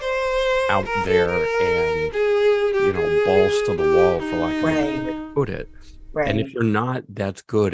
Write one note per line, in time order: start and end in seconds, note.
0.00 0.83 C5
0.85 1.06 A#4
1.07 1.27 A4
1.27 2.11 A#4
2.12 2.73 G#4
2.73 2.94 G4
2.95 3.77 G#4
3.77 4.19 G4
4.19 5.44 D#4